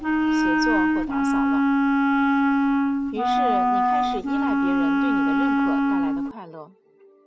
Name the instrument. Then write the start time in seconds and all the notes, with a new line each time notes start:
clarinet
0.00 D#4
1.07 C#4
3.14 B3
4.23 C#4